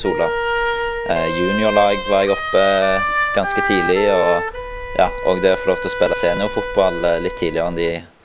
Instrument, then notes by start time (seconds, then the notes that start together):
oboe
0.03 A#4
1.14 C5
2.26 D#5
2.81 D5
3.42 G4
3.94 A4
4.53 B4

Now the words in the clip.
Sola. Eh, juniorlag var jeg oppe ganske tidlig, og, ja, og det å få lov til å spille seniorfotball eh, litt tidligere enn de,